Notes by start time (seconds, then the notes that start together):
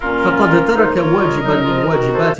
0.00 A#2 C#4 F4 A#4
0.48 A#3
0.72 D#4 C5
0.95 F4 A#4 C#5
1.17 G#3
1.40 F#3 D#4 D#5
1.62 F3 F4
1.87 D#3 F#4 A#4
2.12 A4 C5